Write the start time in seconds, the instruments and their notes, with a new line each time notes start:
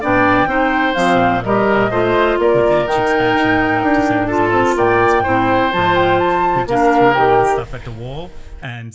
0.00 bassoon B3, clarinet D4, oboe D5, flute G5
0.46 bassoon C4, clarinet D#4, oboe C5
0.94 bassoon F3, clarinet C4, flute F5
1.43 bassoon G3, clarinet G4, oboe A#4, flute D#5
1.90 bassoon A3, clarinet F4, oboe C5
2.38 bassoon A#3, oboe A#4, flute D5
2.86 bassoon D#3, clarinet D#4, flute G5
3.33 bassoon D#4
3.82 bassoon D4
4.26 clarinet F4, oboe A4, flute A5
4.51 bassoon C4
4.75 bassoon A#3, oboe D5, flute G5
5.22 bassoon C4, clarinet E4, oboe C5
5.72 bassoon F3, clarinet F4, flute A5
5.95 flute G5
6.18 flute A5
6.66 bassoon A#3, clarinet D4, oboe A#4, flute F5
7.13 bassoon D#3, clarinet G4, flute G5